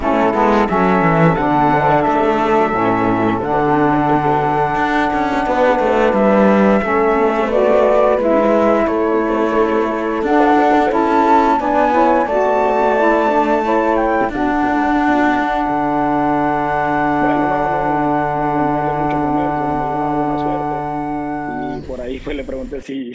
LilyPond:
<<
  \new Staff \with { instrumentName = "flute" } { \time 4/4 \tempo 4 = 88 a'4 e''4 fis''4 e''4~ | e''4 fis''2.~ | fis''4 e''2 d''4 | e''4 cis''2 fis''4 |
a''4 gis''4 a''2~ | a''8 g''8 fis''2.~ | fis''1~ | fis''1 | }
  \new Staff \with { instrumentName = "horn" } { \time 4/4 e'4 a'2.~ | a'1 | b'2 a'4 b'4~ | b'4 a'2.~ |
a'4 d''8 cis''8 d''2 | cis''4 a'2.~ | a'1~ | a'1 | }
  \new Staff \with { instrumentName = "saxophone" } { \time 4/4 cis'8 b8 cis'4 d'2 | cis'4 d'2.~ | d'2 cis'4 fis'4 | e'2. d'4 |
e'4 d'8 e'8 fis'4 e'8 d'8 | e'4 d'2.~ | d'1~ | d'1 | }
  \new Staff \with { instrumentName = "cello" } { \time 4/4 a8 gis8 fis8 e8 d4 a4 | a,4 d2 d'8 cis'8 | b8 a8 g4 a2 | gis4 a2 d'4 |
cis'4 b4 a2~ | a4 d'2 d4~ | d1~ | d1 | }
>>